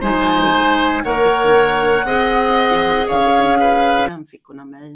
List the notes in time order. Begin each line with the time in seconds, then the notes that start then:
0.00 G#3 D#4 C5 G#5
1.03 A#3 A#4 C#5 F#5
2.04 C4 G#4 D#5
3.07 C#4 C#5 F5
3.59 B4